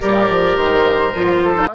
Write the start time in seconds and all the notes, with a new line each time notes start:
0.00 G3 G4 A#4 D5
0.29 F3
0.56 D#3 C5
1.14 F3 F4
1.44 A4
1.54 D#4